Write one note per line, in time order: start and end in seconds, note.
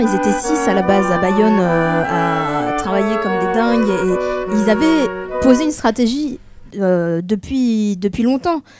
0.00 0.41 B3
0.00 0.41 D4
0.00 0.43 B4
0.00 0.40 G5
0.40 0.81 A#3
0.40 0.83 C#4
0.40 0.80 C#5
0.40 1.01 F#5
0.80 1.21 B3
0.80 1.24 F4
0.80 1.41 D5
1.02 1.22 G5
1.22 1.63 F#3
1.22 1.64 F#4
1.22 1.62 A5
1.43 1.62 C#5
1.62 2.04 B3
1.62 1.83 E4
1.62 2.02 D5
1.62 2.44 G5
1.83 2.04 D4
2.03 2.44 C#4
2.03 3.04 A4
2.03 2.64 E5
2.44 2.85 D4
2.44 2.86 F#5
2.65 2.84 D5
2.84 3.26 A3
2.84 3.65 C#5
2.84 3.23 E5
3.04 3.24 G#4
3.23 3.64 A#3
3.23 5.70 F#4
3.23 3.64 F#5
3.64 4.04 B3
3.64 3.86 B4
3.64 3.84 D5
3.85 4.06 A#4
3.85 4.06 C#5
4.06 4.45 B2
4.06 4.46 B4
4.06 4.48 D5
4.45 5.26 F#3
4.45 5.29 A#4
4.45 5.28 C#5
5.28 5.71 B3
5.28 5.69 B4
5.28 5.68 D#5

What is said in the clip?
Ils étaient six à la base à Bayonne euh, à travailler comme des dingues et, et ils avaient posé une stratégie euh, depuis, depuis longtemps.